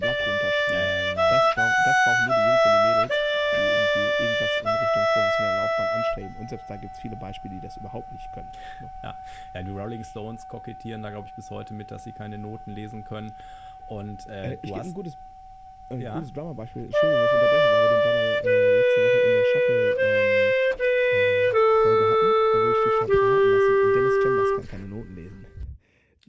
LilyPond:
\new Staff \with { instrumentName = "clarinet" } { \time 4/4 \tempo 4 = 78 d''4. e''8 fis''4 e''4 | d''2 e''2 | fis''1~ | fis''1~ |
fis''1~ | fis''2 d''2 | b'2 c''4 b'4 | a'2 g'2 | }